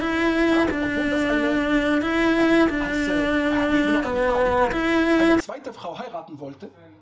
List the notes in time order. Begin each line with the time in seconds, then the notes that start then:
0.00 E4
0.70 D4
2.01 E4
2.69 D4
4.03 B3
4.71 E4